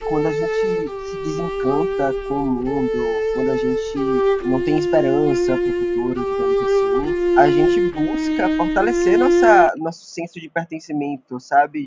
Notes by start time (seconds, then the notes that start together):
0.01 A4
0.87 G4
2.66 A4
3.95 G4
4.41 F4
6.15 G4
7.04 F4
7.94 D#4
8.78 F4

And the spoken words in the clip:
quando a gente se desencanta com o mundo, quando a gente não tem esperança para o futuro, digamos assim, a gente busca fortalecer nossa, nosso senso de pertencimento, sabe?